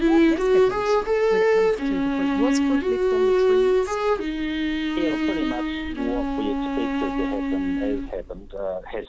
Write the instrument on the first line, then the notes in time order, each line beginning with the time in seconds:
viola
0.00 E4
0.37 F#4
0.70 G#4
1.05 A4
1.78 C#4
2.81 F#4
3.86 G#4
4.19 D#4
5.96 C#4